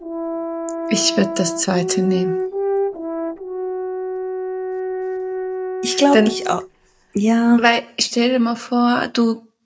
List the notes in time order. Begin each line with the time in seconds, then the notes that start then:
0.00 E4
1.68 F#4
2.51 G4
2.94 E4
3.36 F#4